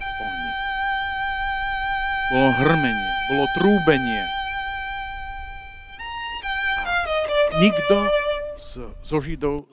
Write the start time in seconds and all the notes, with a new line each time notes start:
0.00 G5
5.98 A#5
6.42 G5
6.85 F5
7.05 D#5
7.28 D5
7.51 D#5
7.72 D5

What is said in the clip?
v ohni. Bolo hrmenie, bolo trúbenie. A nikto zo Židov